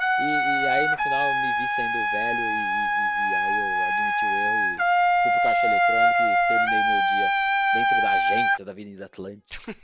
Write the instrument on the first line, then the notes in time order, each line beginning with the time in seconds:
trumpet
0.00 F#5
0.97 G#5
4.78 F5
6.66 G5